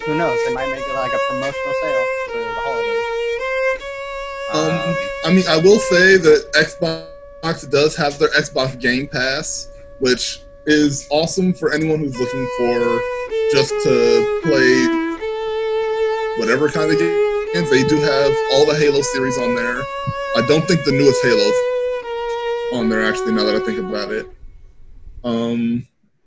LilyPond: \new Staff \with { instrumentName = "violin" } { \time 4/4 \tempo 4 = 79 ais'8. c''16 cis''4 c''4 ais'4~ | ais'8 c''8 cis''2~ cis''8 c''8 | cis''1~ | cis''1 |
b'4. a'8 gis'4 e'4 | a'2 gis'4 a'4~ | a'4 b'4 cis''4. b'8~ | b'4 ais'4 fis'2 | }